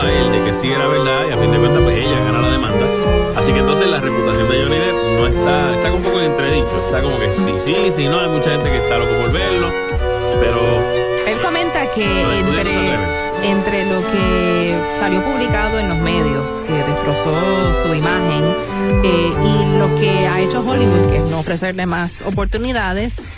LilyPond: <<
  \new Staff \with { instrumentName = "violin" } { \time 4/4 \tempo 4 = 90 g'4 c''4 d''4 dis''4 | d''4 dis''4 c''4 cis''4 | c''4 cis''2. | dis''4 f''4 fis''4 d''4~ |
d''2 e''4 fis''4 | a''4 e''4 fis''2~ | fis''4 d''4 e''4 d''4 | b'4 a'2 g'4 | }
  \new Staff \with { instrumentName = "viola" } { \time 4/4 d'4 g'4 f'4 dis'4 | gis'4 g'4 f'2~ | f'2 fis'2~ | fis'4 gis'4 ais'4 fis'4~ |
fis'4 b'4 a'2~ | a'1~ | a'4 g'2 fis'4 | g'2 fis'4 d'4 | }
  \new Staff \with { instrumentName = "trombone" } { \time 4/4 b4 c'4 b4 c'4 | ais8 gis8 ais4 c'4 ais4 | a4 ais4. b8 cis'8 ais8 | b2 cis'4 b4~ |
b4 fis'4 e'4 d'4~ | d'4 cis'4 d'2 | c'4 d'4 c'8 b8 a4 | b8 c'8 d'8 a8 d'8 c'8 b4 | }
  \new Staff \with { instrumentName = "double bass" } { \time 4/4 f4 dis4 d4 c4 | g8 f8 g4 a4 ais4 | f4 ais4 fis8 gis8 ais8 fis8 | b8 ais8 gis4 fis4 b4 |
b,4 b4 cis'4 d'4 | fis4 a4 d'2 | a4 b4 c'4 d'4 | g4 d2 g,4 | }
>>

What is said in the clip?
a él de que sí era verdad y a fin de cuentas pues ella gana la demanda. Así que entonces la reputación de Johnny Depp no está, está un poco en entredicho. Está como que sí, sí, sí, no. Hay mucha gente que está loco por verlo. Pero Él comenta que no entre, entre lo que salió publicado en los medios, que destrozó su imagen, eh, y lo que ha hecho Hollywood, que es no ofrecerle más oportunidades,